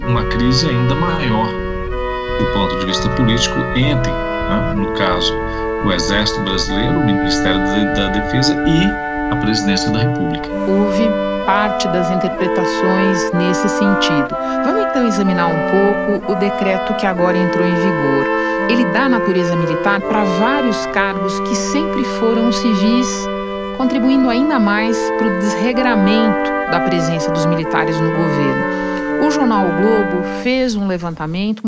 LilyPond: <<
  \new Staff \with { instrumentName = "flute" } { \time 4/4 \tempo 4 = 63 cis''2 dis''2 | e''4 cis''2 fis''4~ | fis''2. d''4 | e''4 c''4 d''4 e''4 |
d''4 e''4 c''2~ | c''4 e''4 d''2~ | d''4 e''4 c''4 d''4 | e''8 d''8 c''2 b'4 | }
  \new Staff \with { instrumentName = "oboe" } { \time 4/4 ais'2 b'4 a'4 | b'4 a'2.~ | a'2. b'4~ | b'4 a'4 g'8 f'8 e'4 |
a'4 b'4 a'2~ | a'8 b'8 c''4 b'2~ | b'2 a'4 g'4~ | g'4 a'2 g'4 | }
  \new Staff \with { instrumentName = "clarinet" } { \time 4/4 fis'1 | e'2. d'4~ | d'1 | b4 e'4 d'4 c'4~ |
c'4 b4 e'2 | f'4 g'2.~ | g'4 e'2 d'4 | c'8 d'8 e'4 d'2 | }
  \new Staff \with { instrumentName = "bassoon" } { \time 4/4 fis2 b4 fis4 | gis4 a2 d'4~ | d'2 d4 g4 | gis4 a4 b4 c'4 |
fis4 gis4 a4. g8 | f8 e8 d8 c8 g2~ | g4 gis4 a4 b4 | c'8 b8 a8 g8 fis8 d8 g4 | }
>>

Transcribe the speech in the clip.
uma crise ainda maior do ponto de vista político entre, né, no caso, o Exército Brasileiro, o Ministério da Defesa e a Presidência da República. Houve parte das interpretações nesse sentido. Vamos então examinar um pouco o decreto que agora entrou em vigor. Ele dá natureza militar para vários cargos que sempre foram civis contribuindo ainda mais para o desregramento da presença dos militares no governo. O jornal o Globo fez um levantamento